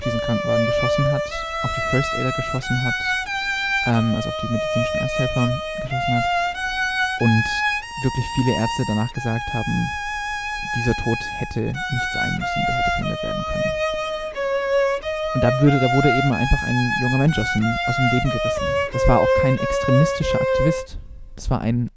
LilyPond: \new Staff \with { instrumentName = "violin" } { \time 4/4 \tempo 4 = 92 d''2 e''2 | fis''4 g''4 dis''2~ | dis''4 f''4 fis''4 gis''4 | ais''2 gis''2~ |
gis''2 fis''4 f''4 | dis''2 cis''4 dis''4 | f''4 gis''4. fis''8 f''4 | dis''8 cis''8 c''4 cis''4 c''4 | }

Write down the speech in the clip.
diesen Krankenwagen geschossen hat, auf die First Aider geschossen hat, ähm, also auf die medizinischen Ersthelfer geschossen hat. Und wirklich viele Ärzte danach gesagt haben, dieser Tod hätte nicht sein müssen, der hätte verhindert werden können. Und da, würde, da wurde eben einfach ein junger Mensch aus dem, aus dem Leben gerissen. Das war auch kein extremistischer Aktivist. Das war ein